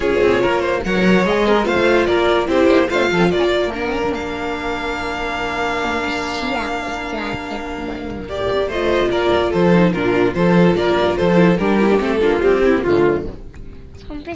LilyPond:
<<
  \new Staff \with { instrumentName = "violin" } { \time 4/4 \tempo 4 = 145 cis''2 fis''4 dis''4 | f''4 d''4 c''4 f''4 | d''4 ais'4 f''2~ | f''1~ |
f''1 | d''4 dis''4 d''4 c''4 | ais'4 c''4 d''4 c''4 | ais'4 a'4 g'4 f'4 | }
  \new Staff \with { instrumentName = "violin" } { \time 4/4 gis'4 ais'8 c''8 cis''4. ais'8 | c''4 ais'4 g'4 c''8 a'8 | ais'1~ | ais'1~ |
ais'1~ | ais'4 c''4 ais'4 a'4 | f'4 a'4 ais'4 a'4 | g'4. f'4 e'8 f'4 | }
  \new Staff \with { instrumentName = "viola" } { \time 4/4 f'2 ais'4 gis'4 | f'2 e'4 f'4~ | f'4 d'2.~ | d'1~ |
d'1 | g'4 f'2~ f'8 dis'8 | d'4 f'2~ f'8 e'8 | d'8 e'16 d'16 c'8 d'8 g8 c'16 ais16 a4 | }
  \new Staff \with { instrumentName = "cello" } { \time 4/4 cis'8 c'8 ais4 fis4 gis4 | a4 ais4 c'8 ais8 a8 f8 | ais1~ | ais1~ |
ais1~ | ais4 a4 ais4 f4 | ais,4 f4 ais4 f4 | g4 a8 ais8 c'4 d4 | }
>>